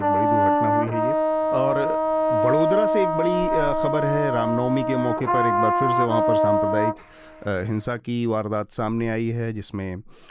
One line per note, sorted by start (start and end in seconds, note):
0.00 0.87 D4
0.87 5.22 D#4
5.26 6.08 F4
6.08 6.95 D#4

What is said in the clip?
एक बड़ी दुर्घटना हुई है ये। और वडोदरा से एक बड़ी खबर है, रामनवमी के मौके पर एक बार फिर से वहाँ पर सांप्रदायिक हिंसा की वारदात सामने आई है, जिसमें